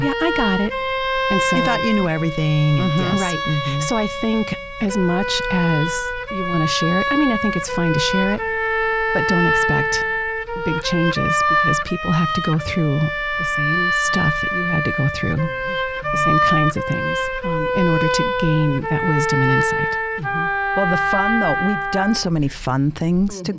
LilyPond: \new Staff \with { instrumentName = "oboe" } { \time 4/4 \tempo 4 = 86 ais'4 c''2 cis''4~ | cis''2. b'4~ | b'4 cis''2 b'4 | a'2. ais'8 c''8 |
d''4 dis''4 d''2~ | d''2 c''4 d''4 | c''4 b'2 a'4~ | a'4 g'2. | }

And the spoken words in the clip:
Yeah, I got it. And so You thought you knew everything. And yes. Right. So I think as much as you want to share it, I mean, I think it's fine to share it, but don't expect big changes because people have to go through the same stuff that you had to go through, mm-hmm. the same kinds of things, um, in order to gain that wisdom and insight. Mm-hmm. Well, the fun though, we've done so many fun things to mm-hmm.